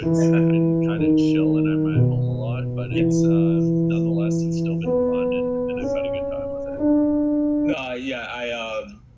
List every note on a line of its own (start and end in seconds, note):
0.01 0.97 E3
0.97 1.94 D#3
1.94 2.91 B2
2.91 4.83 E3
4.83 5.80 B3
5.81 6.78 C#4
6.78 7.73 D4